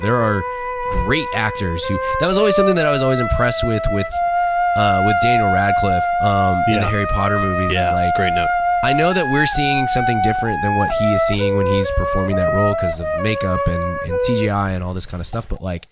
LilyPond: \new Staff \with { instrumentName = "flute" } { \time 4/4 \tempo 4 = 132 b'1 | c''4 d''4 e''2~ | e''4 f''2.~ | f''2. dis''4~ |
dis''4 f''2. | gis''4 fis''2 gis''4 | e''4 b'4 cis''4 dis''4 | e''8 dis''8 cis''2 b'4 | }